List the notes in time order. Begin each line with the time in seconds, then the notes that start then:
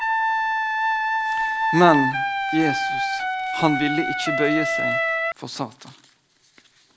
0.00 A5
2.13 G5
3.19 F#5
4.25 E5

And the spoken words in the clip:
Men Jesus han ville ikke bøye seg for Satan.